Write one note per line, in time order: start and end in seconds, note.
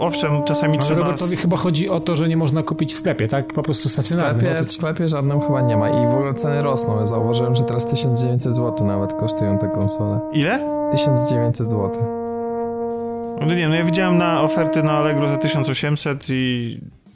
0.00 1.03 D4
1.03 5.24 D#4
5.24 6.27 D4
6.27 8.37 A#3
8.40 10.50 D#4
10.50 11.55 D4
11.55 13.64 A#3
13.64 15.75 D#4